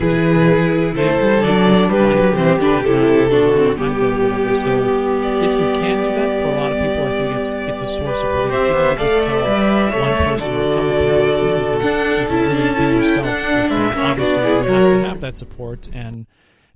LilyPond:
<<
  \new Staff \with { instrumentName = "violin" } { \time 4/4 \tempo 4 = 127 b'2 c''4 d''4 | b'4 c''8 b'8 a'2 | g'2. d''4~ | d''1~ |
d''2 e''4 f''8 e''8~ | e''2 d''2~ | d''4 fis''4 a''4. g''8 | fis''4 e''4 d''4 cis''4 | }
  \new Staff \with { instrumentName = "violin" } { \time 4/4 gis'2 a'2 | g'2. fis'4 | g'1~ | g'1~ |
g'4 b'4 c''4 d''4~ | d''4 cis''4 a'2~ | a'1~ | a'4 b'8 cis''8 fis'8 gis'8 ais'4 | }
  \new Staff \with { instrumentName = "viola" } { \time 4/4 e'2. d'4~ | d'4 c'8 d'8 e'4 d'8 c'8 | b1~ | b1~ |
b4 g'2 a'4 | b'4 a'4 fis'2~ | fis'4 d'4 e'8 d'8 e'4 | d'4. cis'8 d'8 e'8 fis'4 | }
  \new Staff \with { instrumentName = "cello" } { \time 4/4 e2 a8 g8 fis4 | g8 fis8 e8 d8 c4 d4 | g1~ | g1~ |
g2 c'8 b8 a4 | g4 a4 d2~ | d4 d'4 cis'2 | d'4 gis8 ais8 b4 fis4 | }
>>